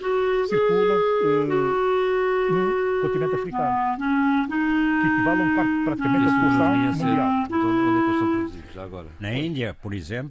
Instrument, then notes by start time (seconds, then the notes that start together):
clarinet
0.00 F#4
0.48 G#4
1.47 F#4
3.50 B3
3.97 C#4
4.48 D#4
5.96 C#4
6.97 C4
7.49 E4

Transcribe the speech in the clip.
circulam uh, no continente africano. Que equivale a um quarto praticamente da população mundial. De onde, onde, é que eles são produzidos, já agora? Na Índia, por exemplo.